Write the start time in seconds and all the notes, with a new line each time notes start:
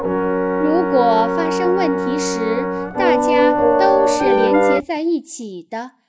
0.00 F#3 C#4 A#4 F#5
2.94 B3 D4 B4
3.55 A#3 C#5
4.18 G3 B4 G5
4.53 F5